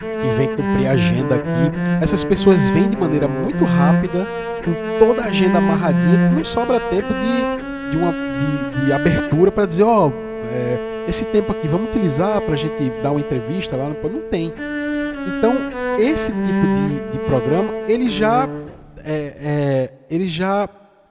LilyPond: \new Staff \with { instrumentName = "cello" } { \time 4/4 \tempo 4 = 103 a4 g8 f8 d8 e8 f8 d8 | g4 c4 f4 ais4 | a4 g4 f4 ais4 | c'4 cis'2 d'4 |
a1~ | a1~ | a4 d'4 cis'4 b8 a8 | g4 a2 d4 | }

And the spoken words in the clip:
que vem cumprir a agenda aqui, essas pessoas vêm de maneira muito rápida, com toda a agenda amarradinha, que não sobra tempo de, de, uma, de, de abertura para dizer, ó, oh, é, esse tempo aqui vamos utilizar para a gente dar uma entrevista lá, não, não tem. Então, esse tipo de, de programa, ele já é, é, ele já